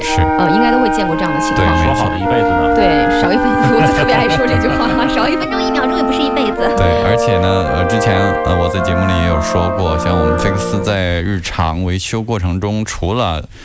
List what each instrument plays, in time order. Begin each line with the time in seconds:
0.00 clarinet D#4, bassoon D#4, oboe A#4, flute G5
1.09 bassoon G#3, oboe C5, flute G#5
2.19 bassoon A#3, clarinet D4, oboe A#4, flute F5
2.75 oboe G#4
3.27 bassoon B3, oboe G4, flute G5
4.36 bassoon C4, clarinet D#4, flute D#5
5.46 bassoon A3, clarinet C4, oboe F4
6.55 bassoon A#3, clarinet A#3, flute D5
7.62 bassoon D#3, oboe G4, flute C5
8.74 bassoon F3, clarinet A3, oboe F4
9.28 oboe D#4
9.82 bassoon A#2, clarinet F3, oboe D4, flute A#4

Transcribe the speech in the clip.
是，呃，应该都会见过这样的情况。说好的一辈子呢？对，少一分， 我就特别爱说这句话，少一分钟一秒钟也不是一辈子。对， 而且呢，呃，之前呃我在节目里也有说过，像我们菲克斯在日常维修过程中，除了